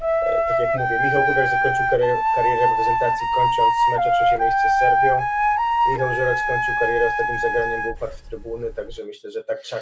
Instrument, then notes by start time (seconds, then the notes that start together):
flute
0.00 E5
0.77 G5
2.00 A5
3.18 A#5
3.97 F5
4.38 G5
5.17 G#5
5.57 A#5
5.97 G#5